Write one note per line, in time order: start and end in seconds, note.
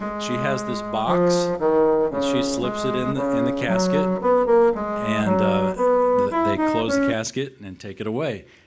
0.00 1.05 G#3
1.06 1.59 F3
1.59 2.10 D#3
2.10 2.61 C#3
2.61 3.14 G#3
3.15 3.67 C#3
3.67 4.20 F#3
4.21 4.46 B3
4.46 4.72 A#3
4.75 5.24 G#3
5.24 5.75 F#3
5.75 6.28 B3
6.31 6.56 E4
6.56 6.83 D#4
6.87 7.13 C#4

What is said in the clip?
She has this box, and she slips it in the, in the casket, and uh, th- they close the casket and take it away.